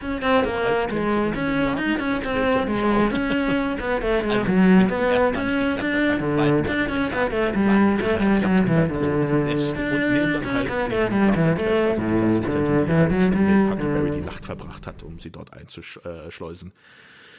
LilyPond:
\new Staff \with { instrumentName = "cello" } { \time 4/4 \tempo 4 = 135 cis'8 c'8 ais4 gis4 cis'4 | dis'8 cis'8 c'4 gis4 cis'4~ | cis'8 b8 a8 gis8 fis4 b4 | cis'4 d'4 d4 d'8 cis'8 |
b8 a8 g4 a8 g8 fis8 e8 | d2 d'4. cis'8 | b8 a8 g8 e8 a4 a,4 | d4 e8 fis8 g4 d4 | }